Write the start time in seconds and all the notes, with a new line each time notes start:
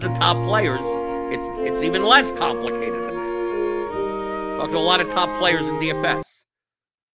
0.00 A#2 C#4 F4 A#4
0.80 A#3
1.55 A3 C4 C5
2.33 A#3 C#5
3.09 F4 A#4
3.50 G#3
3.88 G3 D#4 D#5
4.66 G#3 C#5
5.05 G#4 C5
5.46 D#3 A#4
5.83 G4 C5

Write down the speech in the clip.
the top players, it's it's even less complicated than that. Talk to a lot of top players in DFS.